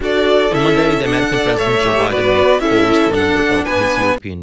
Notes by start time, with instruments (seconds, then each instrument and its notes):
0.00 cello D4, viola F#4, violin A4 D5
0.50 cello C#4, viola E4, violin E5
1.03 viola D4, cello D4, violin F#5
1.29 viola A4, violin D5
1.57 cello A3, violin C#5 E5
1.85 viola G4
2.09 cello B3, viola F#4, violin B4 D5
2.59 cello C#4, viola E4, violin A4 E5
3.11 viola D4, cello D4, violin F#5
3.64 cello B3, violin B4 G#5